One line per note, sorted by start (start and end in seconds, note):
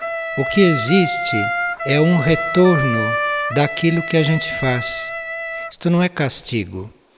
0.00 0.87 E5
0.87 1.75 F5
1.78 2.64 E5
2.64 3.50 D5
3.50 5.71 E5